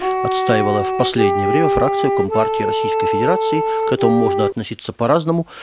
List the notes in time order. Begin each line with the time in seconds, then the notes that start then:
0.00 F#4
1.13 G4
2.27 A4
3.95 G4